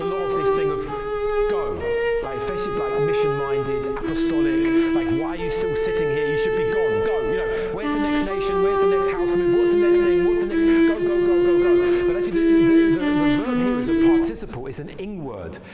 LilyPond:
\new Staff \with { instrumentName = "viola" } { \time 4/4 \tempo 4 = 134 g'2 gis'2 | ais'4 gis'2.~ | gis'4 e'2. | a'1~ |
a'4. d'4 g'4.~ | g'8 f'2. e'8~ | e'8 f'2. e'8~ | e'4 d'4 b4 e'4 | }